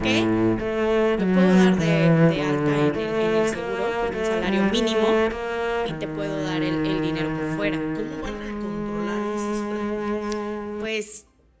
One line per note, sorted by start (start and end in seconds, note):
0.00 0.59 A2
0.59 1.18 A3
1.18 1.77 F#3
1.78 2.35 E3
2.35 2.94 D3
2.94 3.53 A3
3.53 4.12 A#3
4.13 4.42 A3
4.45 4.73 G3
4.73 5.31 A3
5.31 5.88 A#3
5.88 8.24 D#3
8.25 10.86 G#3